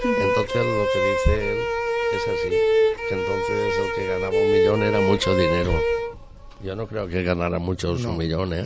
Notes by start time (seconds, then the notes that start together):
0.00 B4
0.48 C5
1.39 A#4
2.49 A4
2.97 A#4
4.30 A4
4.73 A#4
5.20 C5
5.68 A#4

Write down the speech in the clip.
Entonces lo que dice él es así. Que entonces el que ganaba un millón era mucho dinero. Yo no creo que ganara muchos No, un millón, ¿eh?